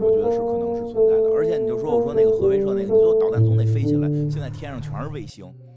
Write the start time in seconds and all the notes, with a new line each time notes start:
0.00 A3
0.22 A#3
0.94 A3
1.88 A#3
2.14 A3
2.40 G3
2.89 A3
3.34 A2
3.82 D3